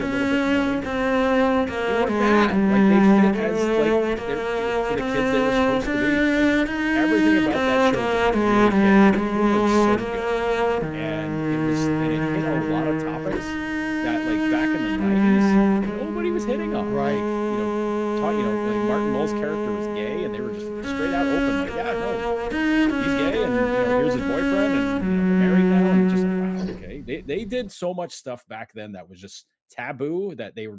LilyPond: \new Staff \with { instrumentName = "cello" } { \time 4/4 \tempo 4 = 72 cis'4 c'4 ais8 gis8 g4 | a4 ais4 c'4 d'4 | dis'4 c'8 ais8 gis8 g8 gis4 | ais4 dis2. |
dis'2 g4 gis4~ | gis1~ | gis4 cis'4 ais4 dis'8 cis'8 | b4 cis'4 fis2 | }